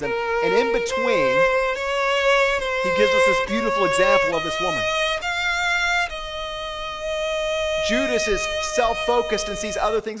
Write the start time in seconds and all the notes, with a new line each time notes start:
0.02 A#4
0.89 C5
1.75 C#5
2.59 C5
3.47 C#5
4.32 D#5
5.21 F5
6.09 D#5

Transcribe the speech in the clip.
them. And in between, he gives us this beautiful example of this woman. Judas is self focused and sees other things